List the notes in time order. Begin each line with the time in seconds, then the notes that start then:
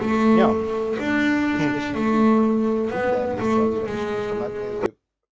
0.00 A3
0.99 D4
1.94 A3
2.90 B3
3.39 A3
3.86 G#3